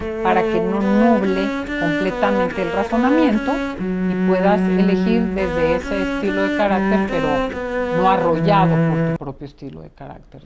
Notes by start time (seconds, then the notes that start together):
0.00 A3
0.81 B3
1.24 C#4
1.67 D4
2.08 B3
2.51 A#3
2.90 B3
3.34 C#4
3.78 F#3
5.38 B3
5.83 C#4
6.26 D4
6.69 G3
7.08 C4
7.52 B3
8.33 E3